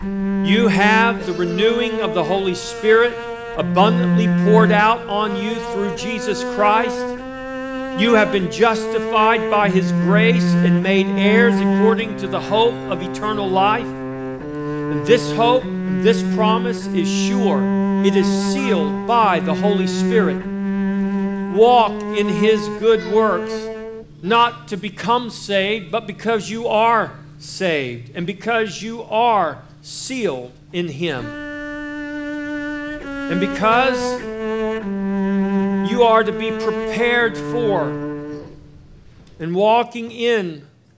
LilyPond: \new Staff \with { instrumentName = "cello" } { \time 4/4 \tempo 4 = 50 g4 a4 ais4 f4 | ais4 b4 c'4 a4 | f4 g4 c2 | d4 fis4 g2 |
fis4 g4 gis4 a4 | d1~ | d2 d'4. cis'8 | b8 a8 g4 a4 d4 | }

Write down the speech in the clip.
You have the renewing of the Holy Spirit abundantly poured out on you through Jesus Christ. You have been justified by his grace and made heirs according to the hope of eternal life. And this hope and this promise is sure. It is sealed by the Holy Spirit. Walk in His good works, not to become saved, but because you are saved and because you are sealed in Him. And because you are to be prepared for and walking in